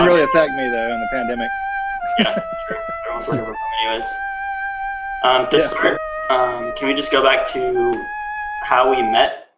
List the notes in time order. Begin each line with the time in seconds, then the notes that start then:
0.02 C5
0.46 G5
0.88 F5
1.35 G5
2.00 F5
2.23 E5
3.52 A5
3.98 G5
5.30 D#5
7.50 F5
7.74 G5
7.93 G#5
8.85 G5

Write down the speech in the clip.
um, really affect me though in the pandemic. yeah, sure. Everyone's working from home, anyways. Um, to yeah. start, um, can we just go back to how we met